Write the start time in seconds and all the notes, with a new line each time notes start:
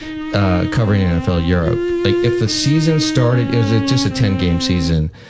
0.01 D#4
0.83 C4
1.63 F4
2.47 D#4
3.30 C#4
4.09 C4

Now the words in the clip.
uh, covering NFL Europe. Like if the season started, it was a, just a ten game season,